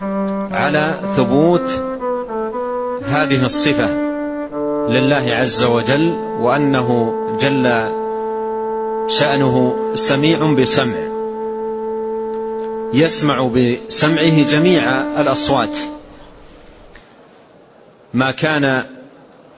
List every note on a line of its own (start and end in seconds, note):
0.00 0.49 G3
0.49 0.99 F#3
1.00 1.50 G3
1.51 1.99 C4
1.99 2.24 B3
2.27 2.51 A3
2.51 3.00 B3
3.00 3.50 C#4
3.51 4.50 D4
4.50 5.50 D3
5.50 14.00 A3
14.01 16.01 D4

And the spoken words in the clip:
على ثبوت هذه الصفة لله عز وجل وأنه جل شأنه سميع بسمع. يسمع بسمعه جميع الأصوات. ما كان